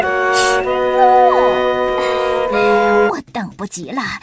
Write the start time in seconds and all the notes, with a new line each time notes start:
0.00 A#3 F#4 C#5 F#5
0.63 B3 B4 D#5
1.89 A#3
2.49 G#3 G#4 F5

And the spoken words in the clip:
吃肉。我等不及了，